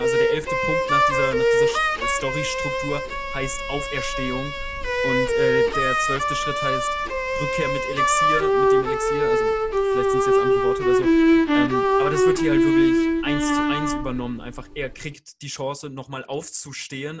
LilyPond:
\new Staff \with { instrumentName = "viola" } { \time 4/4 \tempo 4 = 136 ais'4 c''4 d''8 c''8 ais'4 | dis''8 cis''8 c''2 cis''4~ | cis''2. b'4 | ais'4 dis''4 d''2 |
c''2 d''4 g'4 | a'2 g'2~ | g'8 fis'8 e'4 d'8 g'4 fis'8 | e'2 d'2 | }